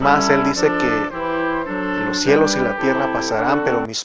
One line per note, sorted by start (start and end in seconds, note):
0.00 0.54 G3
0.00 0.55 C#4
0.00 0.55 E4
0.00 0.54 A4
0.54 1.09 F3
0.54 1.11 D4
0.54 1.11 A4
0.54 1.09 D5
1.09 1.67 E3
1.09 1.64 E4
1.09 1.65 G4
1.09 2.20 C5
1.64 2.23 F#3
1.64 2.75 D4
1.64 2.20 A4
2.23 2.76 G3
2.23 3.34 G4
2.23 2.77 B4
2.76 3.32 C3
2.76 3.33 E4
2.76 3.85 A4
3.33 3.85 D3
3.33 3.61 D4
3.33 3.85 F#4
3.61 3.85 C4